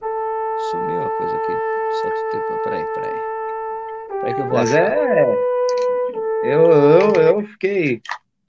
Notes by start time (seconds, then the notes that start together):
0.01 A4
4.09 G4
4.49 A4
4.93 B4
6.13 A4